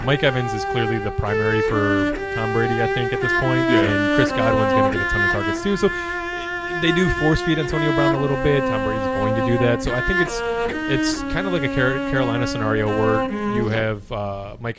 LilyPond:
\new Staff \with { instrumentName = "cello" } { \time 4/4 \tempo 4 = 140 g'2. a'4 | d'4 g'2~ g'8 f'8 | e'4 d'4 c'4. f'8~ | f'8 e'8 f'2.~ |
f'2 e'4 c'4~ | c'2. f'4 | ais4 dis'4 cis'2~ | cis'2 c'4 gis4 | }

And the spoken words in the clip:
Mike Evans is clearly the primary for Tom Brady, I think, at this point, Yeah. and Chris Godwin's going to get a ton of targets too. So eh, they do force feed Antonio Brown a little bit. Tom Brady's going to do that. So I think it's it's kind of like a Carolina scenario where you have uh, Mike